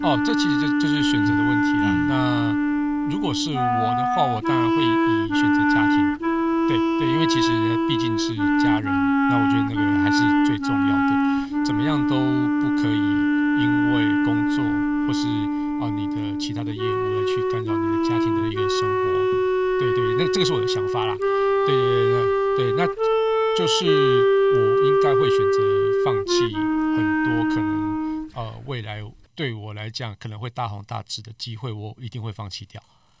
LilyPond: \new Staff \with { instrumentName = "clarinet" } { \time 4/4 \tempo 4 = 68 d'1 | b4 e'4 d'4 e'4~ | e'4. d'8 cis'4 d'4 | cis'4 d'2.~ |
d'2. fis'4 | e'4 fis'2. | g'2 a'4 g'4~ | g'4.~ g'16 f'16 dis'2 | }